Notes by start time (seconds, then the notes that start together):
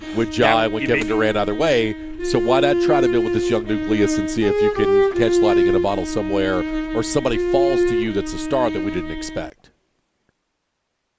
0.01 D#4
2.19 F4
3.66 D#4
4.41 G#4
4.75 G4
5.12 F4
5.88 D#4
7.32 F4
8.07 D#4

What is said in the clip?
with Ja and with Kevin Durant either way. So why not try to build with this young nucleus and see if you can catch lightning in a bottle somewhere or somebody falls to you that's a star that we didn't expect.